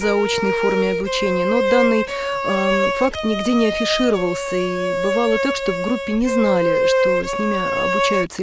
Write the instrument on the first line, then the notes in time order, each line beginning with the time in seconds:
violin
0.00 A#4
1.04 C5
2.07 C#5
3.13 D#5
4.13 C#5
6.24 C5
7.23 C#5